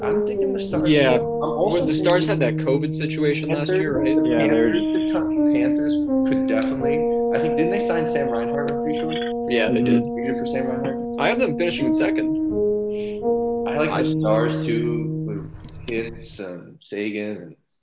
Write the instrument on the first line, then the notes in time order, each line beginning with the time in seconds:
tuba
0.00 G#3
0.34 G3
0.72 D#3
1.07 A#3
1.77 D#3
3.94 D#4
5.35 D4
6.06 C4
6.80 A#3
11.78 D#4
12.50 G#3
13.21 A#3
13.92 D#3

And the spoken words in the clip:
I'm thinking the Stars. Yeah, I'm also but the Stars had that COVID situation last year, right? The Yeah, Panthers just- could come. Panthers could definitely. I think didn't they sign Sam Reinhart? I'm pretty sure. Yeah, they Mhm. did. Traded for Sam Reinhart. I have them finishing in second. I like I- the Stars too, with Hintz and Seguin and